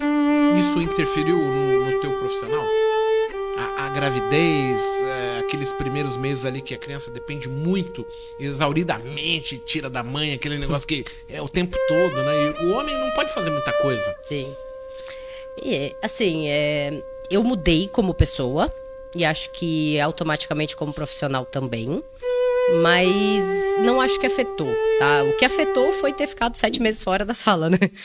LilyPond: \new Staff \with { instrumentName = "violin" } { \time 4/4 \tempo 4 = 73 d'4 g'2 a'4 | g'1 | ais'1~ | ais'2~ ais'16 c''8 d''8 dis''8.~ |
dis''16 d''4 c''2~ c''8.~ | c''1~ | c''2. b'4 | g'2 a'4 g'4 | }